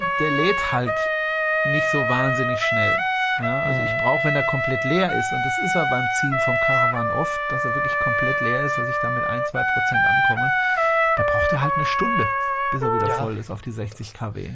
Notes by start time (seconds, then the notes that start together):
0.00 C#5
0.86 D#5
2.60 E5
2.98 F#5
3.42 E5
5.08 F#5
6.31 E5
6.94 D5
9.53 F#5
9.93 G5
10.36 F#5
10.76 E5
11.17 D5
11.60 C#5
12.81 A4